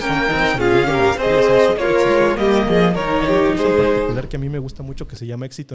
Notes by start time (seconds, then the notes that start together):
0.00 A#3 C#4 A#4 G5
0.27 C4 D#4
0.55 C#4 F4 G#4 F5
0.87 G4
0.93 A#4
1.16 C4 G#4 C5 D#5
1.76 A#3 F4 A#4 C#5
2.07 G#3
2.34 G3 A#3 G4 D#5
2.67 F3 G#4
2.94 D#3 D#4 A#4 C#5
3.27 G4
3.57 G#3 G#4 C5